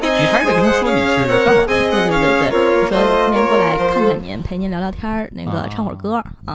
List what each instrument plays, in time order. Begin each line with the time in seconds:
0.00 bassoon C4, trombone D#4, violin D#5 G#5
0.43 bassoon G#3, trombone G#4, violin C5
0.63 violin F#5
0.84 bassoon C#4, violin C#5 F5
1.27 bassoon C4, trombone A#4, violin F#5
1.47 bassoon A#3
1.66 bassoon C4, trombone G#4, violin D#5 G#5
1.91 violin F#5
2.09 bassoon C#4, violin C#5 F5
2.49 bassoon C4, violin F4 C#5, trombone A#4
2.73 bassoon A#3
2.90 bassoon A3, trombone F4, violin C5 D#5
3.32 bassoon A#3, violin A#4 C#5
3.77 bassoon F3, violin C5
3.98 violin A4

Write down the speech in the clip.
你还是得跟他说你是干嘛的。对对对对，我说今天过来看看您，陪您聊聊天儿那个唱会儿歌啊。